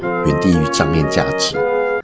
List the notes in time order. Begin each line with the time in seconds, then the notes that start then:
0.00 F3 C4 A4 F5
0.27 D#5
0.49 A#3 C#4 F4 C#5
0.79 G#3
1.01 F#3 A#4 D#5
1.51 G#3 B3 G#4 F5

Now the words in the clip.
远低于账面价值，